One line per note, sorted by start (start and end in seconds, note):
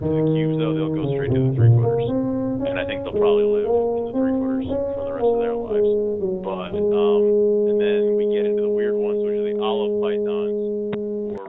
0.00 1.01 D#3
1.01 1.27 C#3
1.28 1.54 C3
1.57 1.82 A#2
1.82 2.07 A#3
2.07 2.59 C4
2.59 3.10 C#4
3.12 3.63 G#3
3.63 4.13 A#3
4.13 4.65 C4
4.68 5.19 C#4
5.19 5.68 A#3
5.68 6.19 G#3
6.19 6.71 F#3
6.72 11.37 G#3